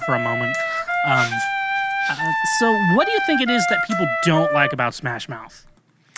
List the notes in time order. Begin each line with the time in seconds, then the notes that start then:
0.00 E5
0.87 F5
1.30 G5
2.17 A5
2.99 G5
3.45 F5
3.89 E5
4.34 D5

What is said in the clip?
for a moment. Um, uh, so, what do you think it is that people don't like about Smash Mouth?